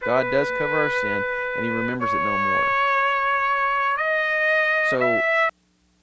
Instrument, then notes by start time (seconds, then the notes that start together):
trumpet
0.01 B4
1.99 C#5
3.96 D#5
5.00 E5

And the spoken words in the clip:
God does cover our sin, and he remembers it no more. So,